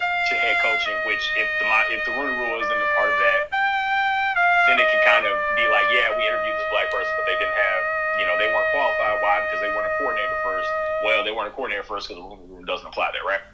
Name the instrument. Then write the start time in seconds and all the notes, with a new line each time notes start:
trumpet
0.00 F5
0.85 D#5
2.59 D5
3.51 G5
4.35 F5
4.77 D#5
5.21 D5
6.09 D#5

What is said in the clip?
to head coaching. Which if the if the Rooney Rule isn't a part of that, then it can kind of be like, yeah, we interviewed this black person, but they didn't have you know, they weren't qualified. Why? Because they weren't a coordinator first. Well, they weren't a coordinator first because the rule doesn't apply there, right?